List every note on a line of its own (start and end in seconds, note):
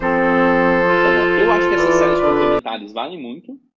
0.00 1.73 F3
0.00 0.85 C4
0.00 2.17 A4
0.00 1.72 C5
0.85 2.59 F4
1.75 2.19 E3
1.75 2.59 D5
2.17 2.59 D3
2.17 2.59 B4